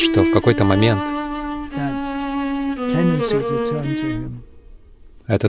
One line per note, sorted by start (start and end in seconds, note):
0.00 0.42 E4
0.42 1.69 D4
1.71 2.77 C#4
2.77 3.19 B3
3.19 3.28 A#3
3.28 3.39 G#3
3.39 3.82 A#3
3.83 4.26 D#4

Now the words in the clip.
что в какой-то момент эта